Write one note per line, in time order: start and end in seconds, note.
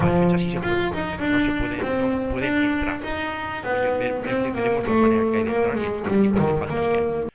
0.00 0.60 F3
0.62 0.93 F4
0.93 1.18 D#4
1.18 1.79 D4
1.82 2.41 C4
2.41 3.01 D4
3.03 3.63 D#4
3.63 4.24 B3
4.25 4.54 C4
4.54 4.84 A#3
4.86 5.46 A3
5.47 5.75 A#3
5.75 6.05 G#3
6.07 6.38 G3
6.38 6.69 D#3
6.69 7.29 A#3